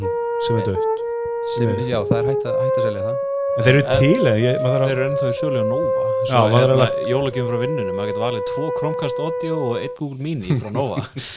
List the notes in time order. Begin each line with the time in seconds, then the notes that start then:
0.01 A#4
0.73 A4
0.96 A#4
1.96 G#4
2.45 C5
2.92 C#5
3.87 C5
4.39 D#5
4.90 C#5
5.36 C5
6.35 C#5
7.31 B4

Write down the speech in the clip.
Sem er dött sem, já, það er hægt að, hægt að selja það en þeir eru til, en ég, maður þeir þarf að eru ennþá í sölu á Nova. Já, svo maður er hérna, jólagjöfum frá vinnunum maður getur valið tvo Chromecast Audio og eitt Google Mini frá Nova.